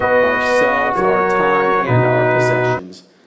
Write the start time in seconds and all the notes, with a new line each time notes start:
0.00 B3 F#4 B4 D#5
0.95 F#3 A#4 C#5
1.85 B2 D#4 F#4 B4